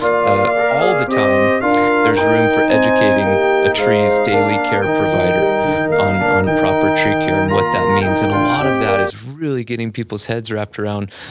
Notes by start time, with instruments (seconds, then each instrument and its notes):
0.00 tuba A#3, trombone F4, horn D5, trumpet F5
0.58 trombone A#4
0.80 trombone G#4
1.07 tuba C4, trombone G4, horn C5, trumpet D#5
1.60 tuba D4, trombone F4, horn A#4, trumpet F5
2.15 tuba D#4, trombone D#4, trumpet G5
2.68 tuba C4, horn C5, trumpet G#5
3.21 tuba A#3, horn G4, trumpet G5
3.76 tuba G#3, horn C5, trumpet F5
4.31 tuba A#3, trombone D4, horn A#4
4.81 tuba D#3, trombone D#4, trumpet G5
5.11 tuba F3
5.36 tuba G3
5.64 tuba D#3
5.88 tuba A#3, trumpet F5
6.18 trombone D4
6.43 tuba D#3, trombone D#4, trumpet G5
7.48 tuba A#3, trombone F4, trumpet A#5
8.01 trombone D#4, tuba D#4, trumpet G5
8.30 tuba D4, trombone F4
8.56 tuba C4, trombone G4, horn D#5
8.84 tuba A#3, horn D5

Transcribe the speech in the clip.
uh, all the time, there's room for educating a tree's daily care provider on on proper tree care and what that means. And a lot of that is really getting people's heads wrapped around